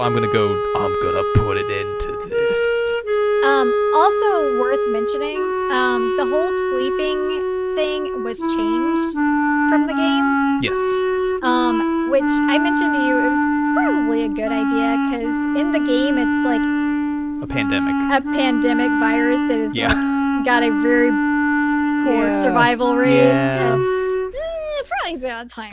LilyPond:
\new Staff \with { instrumentName = "clarinet" } { \time 4/4 \tempo 4 = 79 gis'2. ais'4 | gis'2. fis'4~ | fis'2. e'4 | d'4 cis'4 fis'4 e'4 |
d'2. cis'4 | d'2. cis'4 | d'2 cis'4 d'4~ | d'2 cis'4 fis'4 | }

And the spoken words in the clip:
I'm gonna go. I'm gonna put it into this." Um, also worth mentioning, um, the whole sleeping thing was changed from the game. Yes. Um, which I mentioned to you, it was probably a good idea because in the game it's like A pandemic. a pandemic virus that is Yeah. like got a very poor Yeah. survival rate. Yeah. and, eh, probably bad time.